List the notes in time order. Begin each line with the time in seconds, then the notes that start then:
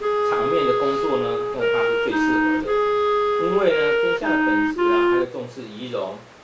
0.00 G#4
1.58 A#4
2.10 D#4
2.64 G#4
3.67 A#4
4.21 D#4
4.74 F4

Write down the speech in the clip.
场面的工作呢，那他是最适合的，因为呢，天下的本质啊，他就重视仪容，